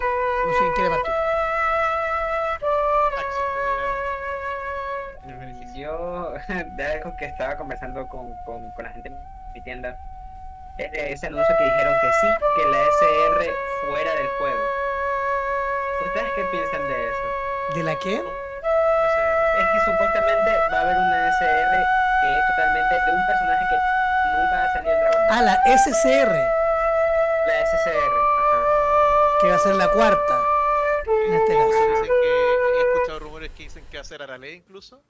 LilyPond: \new Staff \with { instrumentName = "flute" } { \time 4/4 \tempo 4 = 58 b'4 e''4. d''8 cis''4~ | cis''4 fis''2.~ | fis''2. e''4 | d''4 cis''2.~ |
cis''2 e''2 | fis''1 | e''8 fis''16 g''16 e''2 d''4~ | d''2 a'4 b'4 | }